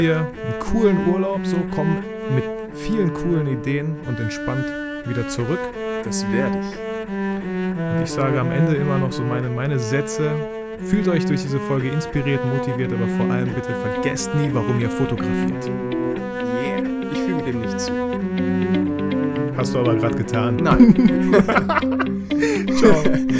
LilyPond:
\new Staff \with { instrumentName = "cello" } { \time 4/4 \tempo 4 = 89 b8 a8 g4 fis8 g8 a4 | d2 d'4. cis'8 | b8 a8 g4 a8 g8 fis8 e8 | d8 e8 fis8 d8 a2 |
fis4 gis8 ais8 b4 fis4 | b4 ais8 gis8 ais8 fis8 b,4 | b4 ais4 b4 fis4 | d4 cis4 b,4 fis4 | }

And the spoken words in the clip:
dir einen coolen Urlaub. So, komm mit vielen coolen Ideen und entspannt wieder zurück. Das werde ich. Und ich sage am Ende immer noch so meine, meine Sätze. Fühlt euch durch diese Folge inspiriert, motiviert, aber vor allem bitte vergesst nie, warum ihr fotografiert. Yeah. Ich füge dem nicht zu. Hast du aber gerade getan. Nein. Ciao.